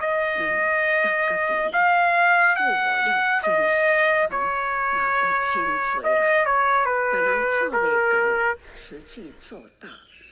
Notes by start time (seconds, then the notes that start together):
0.00 D#5
1.72 F5
2.56 F#5
3.42 D#5
4.31 C#5
6.03 D#5
6.45 C#5
6.85 B4
7.72 A#4